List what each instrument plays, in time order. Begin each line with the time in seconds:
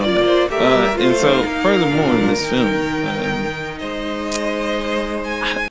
0.00 cello A#3, viola F4, violin D5
0.24 violin C5
0.49 cello A3, viola G4, violin A#4 E5
0.73 cello G3
0.94 cello A3, viola F4, violin C5 F5
1.20 viola D#4
1.41 cello A#3, violin A#4
1.89 cello A#2, viola D4
2.39 cello D#3, viola D#4, violin G5
3.78 cello G#3, violin C5 D#5
5.23 violin G#5